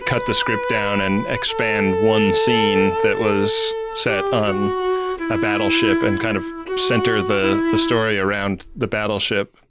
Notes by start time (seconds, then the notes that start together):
0.00 B4
1.46 A4
4.05 G4
4.46 F#4
5.18 E4
6.67 F#4
7.40 E4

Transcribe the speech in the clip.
cut the script down and expand one scene that was set on a battleship and kind of center the the story around the battleship